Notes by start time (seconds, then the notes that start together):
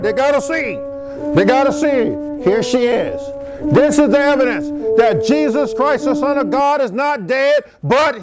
0.00 C#4
1.18 D4
2.38 B3
2.99 C#4
3.61 D4
4.79 A3
5.99 D4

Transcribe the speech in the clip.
They got to see. They got to see. Here she is. This is the evidence that Jesus Christ, the Son of God, is not dead, but